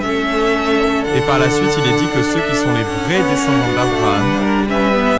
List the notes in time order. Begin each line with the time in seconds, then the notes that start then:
0.00 A3 C#4 E5
0.07 A4
1.03 D3 D4 F#5
2.09 D4
2.37 E5
2.60 F#5
2.87 C#4
3.11 B3 C#4 C#5
3.39 A#3
3.64 B3 D4 F#4
3.90 A3
4.16 G3 B4
4.39 A#4
4.67 C#4 B4 E5
4.93 B3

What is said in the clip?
Et par la suite, il est dit que ceux qui sont les vrais descendants d'Abraham